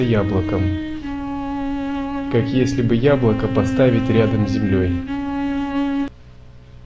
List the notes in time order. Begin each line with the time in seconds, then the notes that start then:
0.00 D#4
1.01 C#4
3.04 C4
5.07 C#4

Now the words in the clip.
яблоком, как если бы яблоко поставить рядом с Землей.